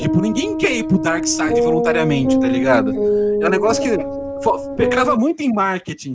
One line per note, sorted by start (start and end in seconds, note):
0.00 1.46 D#4
1.48 2.21 A#3
2.24 2.94 C4
2.94 3.68 G#3
3.69 4.78 C#4
4.79 5.15 B3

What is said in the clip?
Tipo, ninguém quer ir pro Dark Side voluntariamente, tá ligado? É um negócio que pecava muito em marketing.